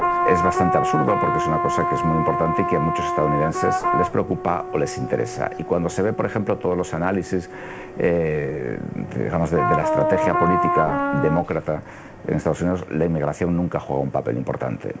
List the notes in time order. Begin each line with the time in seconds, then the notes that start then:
0.00 F4
0.54 F#4
1.07 F4
3.53 F#4
3.83 F4
4.10 F#4
9.55 F4
9.81 D#4
10.32 F4
10.88 C#4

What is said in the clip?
es bastante absurdo porque es una cosa que es muy importante y que a muchos estadounidenses les preocupa o les interesa. Y cuando se ve, por ejemplo, todos los análisis eh, digamos, de, la estrategia política demócrata en Estados Unidos, la inmigración nunca juega un papel importante.